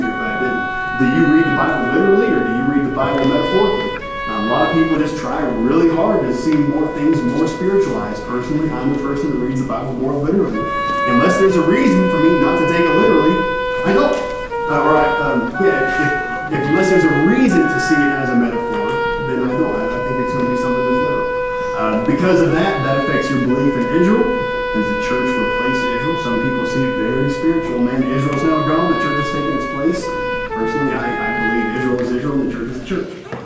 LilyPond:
\new Staff \with { instrumentName = "oboe" } { \time 4/4 \tempo 4 = 60 fis'2. b'4 | cis''4 b'2.~ | b'2~ b'8 cis''4 b'8~ | b'2~ b'8 ais'4 fis'8~ |
fis'8 gis'4 fis'4 ais'4 b'8~ | b'2~ b'8 cis''4 b'8~ | b'1 | cis''2 b'8 a'8 gis'4 | }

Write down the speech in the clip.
here, but I didn't. Do you read the Bible literally or do you read the Bible metaphorically? Um, a lot of people just try really hard to see more things more spiritualized. Personally, I'm the person that reads the Bible more literally. Unless there's a reason for me not to take it literally, I don't. Uh, or I, um, yeah, if, if, if unless there's a reason to see it as a metaphor, then I don't. I, I think it's going to be something that's literal. Uh, because of that, that affects your belief in Israel. Does the church replace Israel? Some people see it very spiritual. Man, Israel's now gone. The church has taken its place. Personally, I, I believe Israel is Israel and the church is the church.